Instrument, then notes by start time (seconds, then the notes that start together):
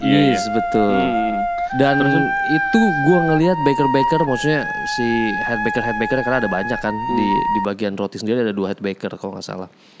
flute
0.00 F5
1.68 G5
3.41 A#5
4.25 G#5
6.83 A#5